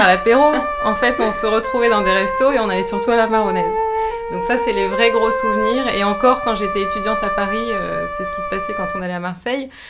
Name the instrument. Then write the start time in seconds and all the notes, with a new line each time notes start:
flute
0.03 D5
1.63 C5
2.48 A#4
3.30 A4
4.10 A#4
4.91 C5
5.73 D5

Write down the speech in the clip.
à l'apéro. en fait, on se retrouvait dans des restos et on allait surtout à la marronnaise. Donc ça, c'est les vrais gros souvenirs. Et encore, quand j'étais étudiante à Paris, euh, c'est ce qui se passait quand on allait à Marseille.